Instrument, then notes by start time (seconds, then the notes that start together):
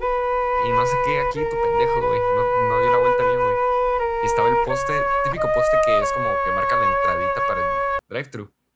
flute
0.00 B4
1.35 A#4
2.01 B4
3.99 A#4
4.68 C#5
5.35 D#5
6.01 C#5